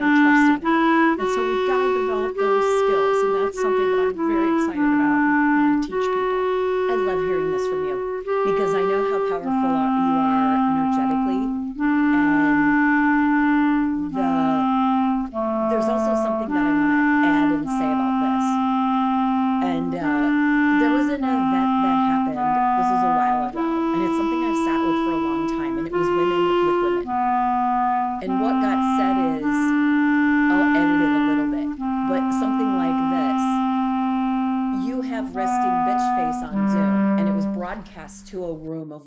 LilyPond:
\new Staff \with { instrumentName = "clarinet" } { \time 4/4 \tempo 4 = 51 d'8 e'8 fis'4 g'4 fis'8 e'8 | d'4 fis'2 g'4 | c'2 d'2 | c'4 a4 d'4 c'4~ |
c'4 d'4 c'4 b4 | e'2 f'4 b4 | c'4 d'2 c'4~ | c'2 b4 g4 | }